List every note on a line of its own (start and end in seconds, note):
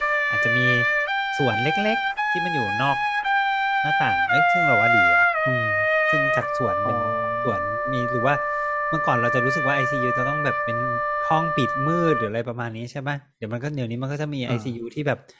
0.00 1.06 D5
1.06 2.13 G5
2.16 3.23 G#5
3.24 4.28 G5
4.28 5.34 F5
5.34 6.41 D#5
6.41 12.30 D5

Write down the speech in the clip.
อาจจะมีส่วนเล็ก ๆ ที่มันอยู่นอกหน้าต่าง เอ้ยซึ่งเราว่าดีว่ะ อืมซึ่งจัดส่วนเป็นอ๋อส่วนมีหรือว่า เมื่อก่อนเราจะรู้สึกว่า ICU จะต้องแบบเป็น ห้องปิดมืดหรืออะไรประมาณนี้ใช่ไหมเดี๋ยวมันก็เดี๋ยวนี้มันก็จะมีอ่า ICU ที่แบบ